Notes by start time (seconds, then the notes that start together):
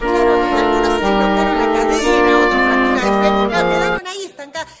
0.00 A#3 D4 F4 A#4
0.50 A3
1.00 G3 D#4 G4
1.52 A3
1.97 A#3 D4 F4 D5
2.50 G#3 C4
3.00 G3 A#3 G4 D#5
3.48 F3 G#4 F5